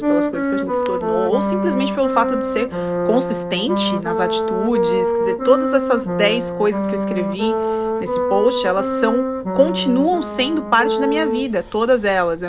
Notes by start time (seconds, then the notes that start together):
0.00 D4
0.32 C#4
0.66 B3
1.00 A3
1.30 G3
2.01 C4
2.71 F3
3.67 G3
4.03 A3
4.72 A#3
5.37 C4
6.05 F3
6.70 G3
7.37 A3
8.04 B3
8.76 C4
9.44 F#3
10.10 G#3
10.77 A3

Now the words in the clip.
e pelas coisas que a gente se tornou, ou simplesmente pelo fato de ser consistente nas atitudes. Quer dizer, todas essas 10 coisas que eu escrevi nesse post, elas são continuam sendo parte da minha vida, todas elas. É